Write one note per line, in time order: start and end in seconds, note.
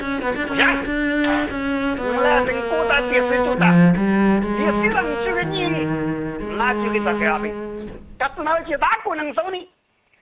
0.00 0.22 C#4
0.22 0.34 B3
0.36 0.47 D4
0.47 0.84 C#4
0.85 1.46 D4
1.50 1.97 C#4
1.97 2.46 B3
2.47 2.96 A#3
2.96 3.57 B3
3.57 3.94 F3
3.96 4.42 G3
4.42 4.91 G#3
4.92 5.41 A#3
5.41 6.39 D#3
6.39 7.87 G#3